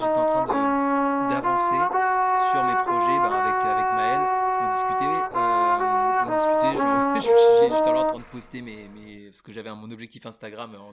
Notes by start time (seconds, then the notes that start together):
0.00 D#4
0.52 C#4
1.43 F4
1.92 F#4
2.86 F4
3.30 F#4
5.34 F4
5.79 F#4
6.27 D#4
6.76 C#4
7.23 A#3
7.69 D#4